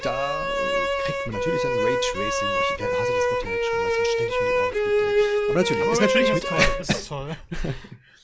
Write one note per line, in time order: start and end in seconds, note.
0.00 1.29 C#5
1.32 2.14 B4
2.14 2.78 C#5
2.78 3.42 B4
3.44 4.29 A#4
4.29 4.71 B4
4.72 5.58 G#4
5.59 5.98 A#4
5.98 6.41 C5
6.41 6.84 C#5